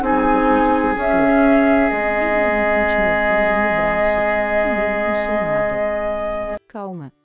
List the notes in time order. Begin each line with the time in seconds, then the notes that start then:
0.00 C4 D#4 G#4 G#5
0.96 C#4 E5
1.89 G#3 C4 D#5